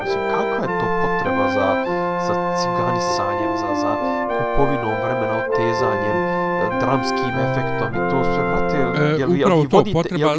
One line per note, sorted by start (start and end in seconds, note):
0.00 0.63 G3
0.00 0.64 E4
0.00 0.65 A#4
0.00 0.61 G5
0.63 1.24 F3
0.63 1.55 F4
0.63 1.25 A4
0.63 1.25 A5
1.25 1.85 C4
1.25 3.65 C5
1.25 1.84 G5
1.59 1.86 E4
1.84 3.06 F3
1.84 4.88 F4
1.84 4.26 A5
3.09 3.37 F4
3.37 3.67 E4
3.65 3.97 D4
3.65 4.86 D5
4.00 4.27 C4
4.27 5.46 A#3
4.27 5.49 G5
4.88 5.48 E4
4.88 7.00 C5
5.46 5.76 A3
5.46 7.32 F4
5.46 6.70 A5
5.77 6.07 G3
6.09 6.70 F3
6.70 7.31 C4
6.70 7.91 G5
7.00 7.30 G4
7.32 7.91 C3
7.32 7.93 E4
7.32 7.61 C5
7.61 7.91 A#4
7.91 9.12 F3
7.91 9.15 C4
7.91 9.14 A4
7.91 9.13 F5